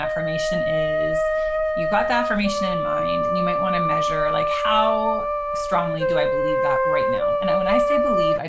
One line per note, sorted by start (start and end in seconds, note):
0.00 2.40 D#5
2.42 5.99 D5
5.99 7.18 C5
7.18 8.38 D5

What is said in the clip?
affirmation is you've got the affirmation in mind and you might want to measure like how strongly do i believe that right now? And when i say believe i